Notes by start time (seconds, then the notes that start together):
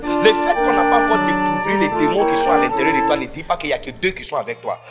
0.00 D4 F4 D5 A5
0.54 A#3 D4 G5
1.09 F#3 A5
1.62 G3 G4 A#5
1.88 A3 F4 A5
2.16 A#3 E4 C#5 G5
2.43 D4 D5
2.68 C#3 E4 A4 A5